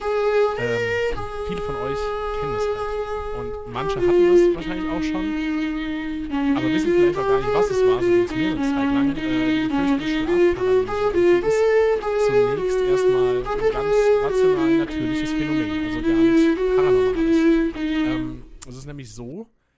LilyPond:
\new Staff \with { instrumentName = "viola" } { \time 4/4 \tempo 4 = 105 gis'4 ais'4 gis'2~ | gis'2~ gis'8 g'8 f'4 | dis'2. cis'8 dis'8 | f'8 g'8 gis'8 fis'8 f'8 dis'8 cis'4 |
dis'4 cis'8 dis'8 f'8 fis'8 gis'8 f'8 | a'4 gis'4 fis'4. gis'16 a'16 | gis'4 fis'8 e'8 dis'2 | e'4 fis'4 e'4 dis'4 | }